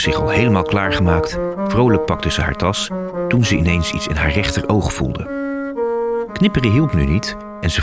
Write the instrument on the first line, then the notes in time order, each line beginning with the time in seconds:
bassoon
0.03 D#3
0.81 D3
1.03 D#3
1.30 F3
1.55 G3
1.85 D#3
2.08 G#3
2.89 F#3
3.12 F3
3.40 C#3
3.65 G#3
4.16 C#3
5.23 C#4
5.74 A#3
6.27 G#3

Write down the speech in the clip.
zich al helemaal klaargemaakt, vrolijk pakte ze haar tas, toen ze ineens iets in haar rechteroog voelde. Knipperen hielp nu niet en ze